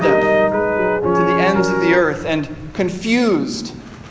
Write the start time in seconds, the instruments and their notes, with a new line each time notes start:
0.00 tuba G3, trombone D#4, horn A#4, trumpet D#5
0.51 tuba G#3, horn G#4, trumpet B4
0.77 tuba F#3
1.02 tuba F3, trombone C#4, trumpet C#5
1.52 tuba F#3, horn F#4, trumpet A#4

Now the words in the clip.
them to the ends of the earth and confused